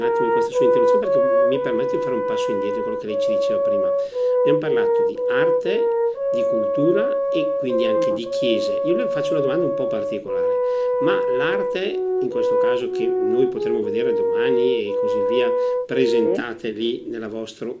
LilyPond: \new Staff \with { instrumentName = "horn" } { \time 4/4 \tempo 4 = 117 ais'4 b'4 cis''4 b'4~ | b'2 cis''2 | b'4 ais'4 b'4 ais'4 | cis''2. c''4 |
cis''1 | b'2. fis'4 | b'4 fis'4. gis'8 ais'4~ | ais'4 b'2 ais'4 | }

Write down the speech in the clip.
attimo di questa sua interruzione perché mi permette di fare un passo indietro in quello che lei ci diceva prima abbiamo parlato di arte di cultura e quindi anche uh-huh. di chiese. Io le faccio una domanda un po' particolare, ma l'arte, in questo caso che noi potremo vedere domani e così via, presentate sì. lì nel vostro